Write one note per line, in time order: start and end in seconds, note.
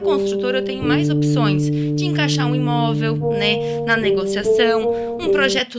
0.00 0.80 G3
0.81 3.20 D3
3.20 4.00 A#3
4.01 4.41 G3
4.43 4.81 A3
4.81 5.21 A#3
5.24 5.59 G3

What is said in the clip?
construtora eu tenho mais opções de encaixar um imóvel, né? Na negociação, um projeto